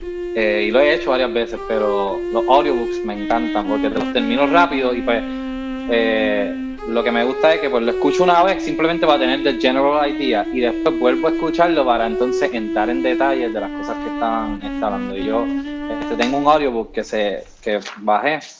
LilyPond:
\new Staff \with { instrumentName = "viola" } { \time 4/4 \tempo 4 = 115 f'2. g'4 | f'2 dis'4 cis'8 c'8 | cis'4 c'2.~ | c'4 gis'2 fis'4 |
e'2. dis'4 | e'2. fis'4 | e'2 d'2 | cis'8 b8 cis'4 d'2 | }